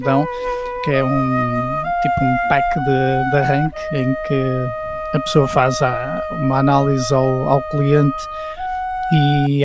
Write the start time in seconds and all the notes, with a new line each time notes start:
0.01 B4
0.92 D#5
1.84 F5
2.75 F#5
3.72 D#5
8.56 F#5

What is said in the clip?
dão, que é um tipo um pack de, de arranque em que a pessoa faz a, uma análise ao, ao cliente e